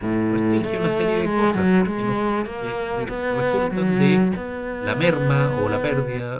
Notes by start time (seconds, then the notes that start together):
0.01 A2
0.63 A3
1.25 G#3
1.54 F#3
1.86 G#3
2.45 A#3
3.08 B3
3.70 F#3
4.36 B3